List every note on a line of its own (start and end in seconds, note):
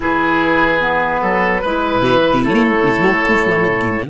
0.00 1.22 E3
0.00 0.80 E4
0.00 1.21 G#4
0.00 2.44 B4
0.80 1.61 B3
1.21 1.62 F#3
1.21 1.61 A4
1.61 2.01 G#3
1.61 4.04 E4
1.61 2.42 B4
2.01 2.42 E3
2.43 3.24 A3
2.43 4.04 A4
2.43 4.04 C#5
3.25 4.04 A2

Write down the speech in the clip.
הזו. בתהילים מזמור קל"ג,